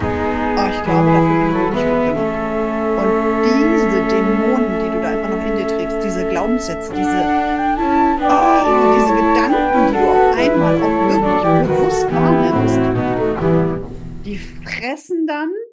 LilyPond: <<
  \new Staff \with { instrumentName = "flute" } { \time 4/4 \tempo 4 = 139 gis'2 b'2 | e''1~ | e''1~ | e''1 |
fis''4. g''8 a''4 g''4 | a''2 g''4 fis''4 | e''8 d''8 cis''4 d''4 b'8 a'8 | g'4 fis'2 e'4 | }
  \new Staff \with { instrumentName = "flute" } { \time 4/4 dis'2 gis'4. a'8 | b'4 a'2.~ | a'1~ | a'1~ |
a'2. d''4~ | d''4 cis''4 b'4 a'4 | b'4 a'4. g'8 fis'4 | e'2 dis'4 b4 | }
  \new Staff \with { instrumentName = "viola" } { \time 4/4 b2 e'2 | b4 cis'2.~ | cis'1~ | cis'1 |
d'2 e'4 d'8 e'8 | fis'4 e'4 d'8 e'8 fis'4 | e'2 d'8 e'8 fis'4 | b4 c'4 b8 a8 g4 | }
  \new Staff \with { instrumentName = "double bass" } { \time 4/4 gis2 e4. fis8 | gis4 a2.~ | a1~ | a1 |
d'2 cis'4 b4 | a2 b8 cis'8 d'8 b8 | gis8 e8 a8 g8 fis8 e8 dis4 | e4 a,4 b,4 e4 | }
>>